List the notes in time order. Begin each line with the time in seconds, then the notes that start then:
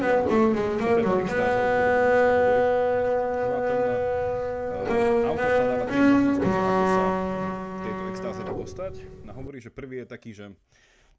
0.00 B3
0.29 A3
0.54 G#3
0.79 A#3
1.03 F#3
1.28 B3
4.88 A#3
5.37 B3
5.89 C#4
6.43 F#3